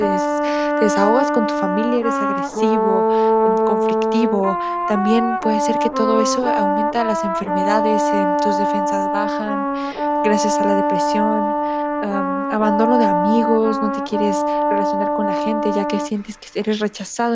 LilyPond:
\new Staff \with { instrumentName = "trombone" } { \time 4/4 \tempo 4 = 119 d'1 | cis'4 a2.~ | a8. f'4 fis'4 d'4 c'16~ | c'8. d'4 e'4 d'4~ d'16~ |
d'2~ d'8. cis'4 d'16~ | d'1 | cis'4 d'2 cis'4 | d'1 | }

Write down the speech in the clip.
des te desahogas con tu familia, eres agresivo, conflictivo. También puede ser que todo eso aumenta las enfermedades, em, tus defensas bajan gracias a la depresión, abandono de amigos, no te quieres relacionar con la gente, ya que sientes que eres rechazado